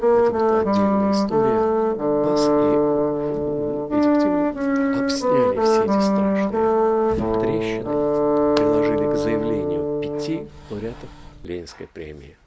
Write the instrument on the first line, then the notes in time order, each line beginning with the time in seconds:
bassoon
0.00 A#3
0.32 A3
0.64 G3
1.29 A3
1.98 D3
3.89 D4
4.54 C#4
5.20 B3
5.55 A3
5.85 G3
6.51 A3
7.16 A2
7.83 D3